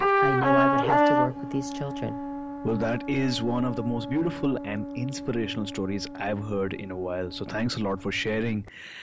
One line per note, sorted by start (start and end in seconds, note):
0.00 0.42 G4
0.42 0.86 C#4
0.90 1.28 D4
1.28 8.67 C#4